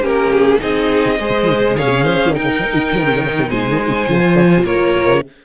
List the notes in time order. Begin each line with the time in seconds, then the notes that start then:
0.00 A#3 C#4 G4 A#4
0.33 G#4
0.59 C4 D#4 G#4 D#5
1.19 G#3 G#4 C5
1.76 C#4 C#5 F5
2.03 C5
2.32 D#4 A#4 G5
2.92 D#3
3.49 G#3 C5 G#5
4.07 F3 F4
4.63 A#3 A#4 C#5